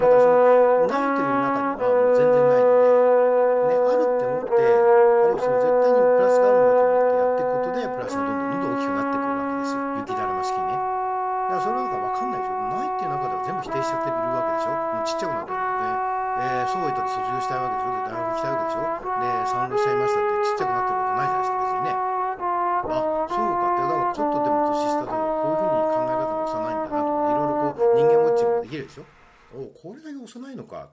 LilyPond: \new Staff \with { instrumentName = "trombone" } { \time 4/4 \tempo 4 = 67 b4 cis'4 b2~ | b4 ais4 b2~ | b4 cis'2~ cis'16 fis'8.~ | fis'2.~ fis'16 e'8.~ |
e'4~ e'16 fis'2~ fis'8.~ | fis'16 e'4 fis'8. gis'4 fis'4~ | fis'4 f'8 dis'8 f'4 d'4 | dis'2 d'4 ais4 | }